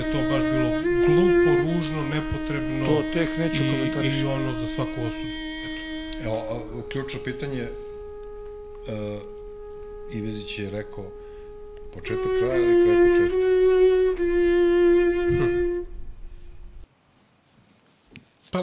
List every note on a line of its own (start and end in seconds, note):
0.00 0.83 D#4
0.83 1.66 F4
1.67 6.67 D#4
6.67 12.06 G#4
12.06 12.48 F#4
12.51 13.30 F4
13.30 14.13 F#4
14.17 15.84 F4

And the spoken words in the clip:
je to baš bilo glupo, ružno, nepotrebno To tek neću i, komentarišem. i ono za svaku osudu. Eto. Evo, a, ključno pitanje, uh, Ivezić je rekao početak kraja ili kraj početka? Pa